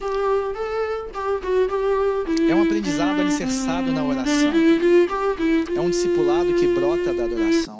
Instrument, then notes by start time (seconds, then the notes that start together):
viola
0.00 G4
0.55 A4
1.13 G4
1.43 F#4
1.69 G4
2.26 E4
2.84 D4
3.40 C4
4.24 D4
4.51 E4
4.80 F4
5.08 G4
5.38 E4
5.67 F4
7.36 E4